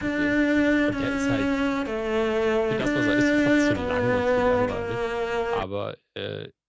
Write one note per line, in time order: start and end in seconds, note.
0.01 0.92 D4
0.92 1.86 C#4
1.86 2.80 A3
2.83 3.75 D4
3.75 4.68 B3
4.68 5.62 A#3